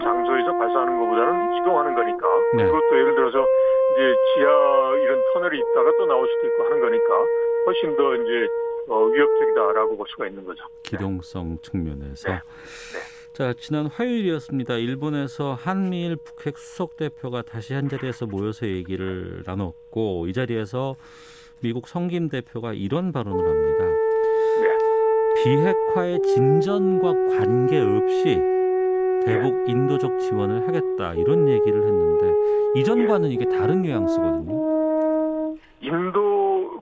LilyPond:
\new Staff \with { instrumentName = "horn" } { \time 4/4 \tempo 4 = 54 f'2 ais'4 c''4~ | c''4 ais'2. | a'4 ais'2.~ | ais'1~ |
ais'1~ | ais'4 a'2~ a'8 g'8 | fis'1 | gis'2 fis'8 e'8 dis'4 | }